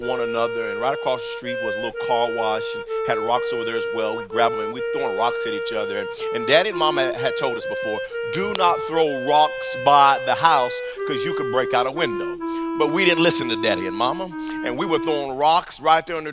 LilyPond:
\new Staff \with { instrumentName = "clarinet" } { \time 4/4 \tempo 4 = 126 ais'2. c''4 | ais'2 a'4 ais'4~ | ais'4 a'4 ais'2~ | ais'4 a'4 f'4 ais'4 |
c''4 ais'4 a'8. ais'16 c''4~ | c''2 b'4 g'4~ | g'4 f'4 e'2~ | e'2 dis'4 e'4 | }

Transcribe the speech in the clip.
one another. And right across the street was a little car wash, and had rocks over there as well. We grabbed them, and we were throwing rocks at each other. And, and Daddy and Mama had told us before, do not throw rocks by the house because you could break out a window. But we didn't listen to Daddy and Mama, and we were throwing rocks right there in the